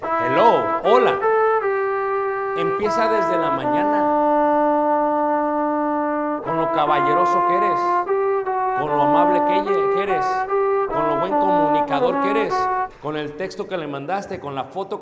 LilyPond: \new Staff \with { instrumentName = "trombone" } { \time 4/4 \tempo 4 = 149 e'2 g'4 a'4 | g'2. e'4~ | e'4 d'2.~ | d'1 |
e'4 f'2. | g'4 fis'4 d'2 | g'4 fis'4 g'4 e'4 | d'4. cis'16 b16 cis'4 fis'4 | }